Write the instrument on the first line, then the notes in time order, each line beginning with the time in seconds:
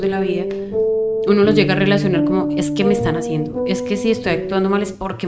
tuba
0.00 G3
0.71 A3
1.43 D3
2.12 D4
2.80 A#3
3.53 B3
4.24 F#3